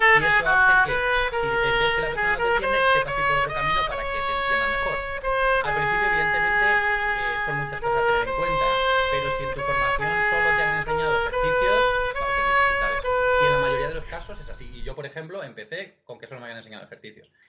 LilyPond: \new Staff \with { instrumentName = "oboe" } { \time 4/4 \tempo 4 = 138 a'8 gis'8 fis'4 b'4 ais'4~ | ais'4 gis'8 ais'8 c''4 cis''4 | dis''4 cis''2. | c''4 gis'2.~ |
gis'2 ais'4 c''4~ | c''2 cis''4 gis'4~ | gis'4 ais'4 b'2 | cis''2 b'2 | }